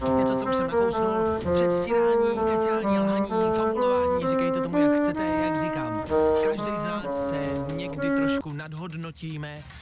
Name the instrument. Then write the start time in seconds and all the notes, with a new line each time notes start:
bassoon
0.00 C3
0.45 C4
0.71 A#3
0.91 A3
1.44 F3
1.88 A#3
2.35 A3
2.81 G3
3.29 A3
3.74 B3
4.20 C4
4.72 D4
5.13 D#4
6.08 D#3
6.56 G#3
7.01 C#3
7.96 C#4